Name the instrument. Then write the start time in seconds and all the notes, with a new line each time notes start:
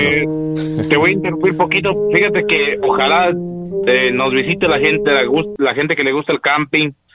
tuba
0.00 D#3
1.88 G#3
2.78 G3
3.23 F3
3.70 G3
4.65 G#3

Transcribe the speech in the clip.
no? Eh, te voy a interrumpir poquito, fíjate que ojalá eh, nos visite la gente, la, la gente que le gusta el camping,